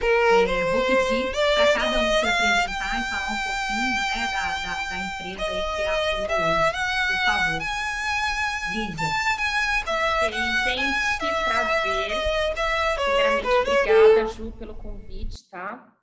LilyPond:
\new Staff \with { instrumentName = "violin" } { \time 4/4 \tempo 4 = 134 ais'4 c''2 d''4 | dis''4 f''4 g''2~ | g''1 | dis''2 e''4 fis''4~ |
fis''4 gis''2. | a''4 gis''4 e''4 fis''4 | gis''4 e''2 dis''4 | e''4 cis''4 b'8 cis''8 a'4 | }